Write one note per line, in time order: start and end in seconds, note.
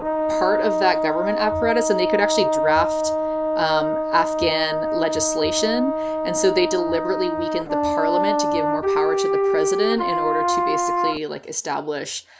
0.00 7.65 D#4
7.65 8.82 D4
8.82 9.98 G4
9.98 11.16 F4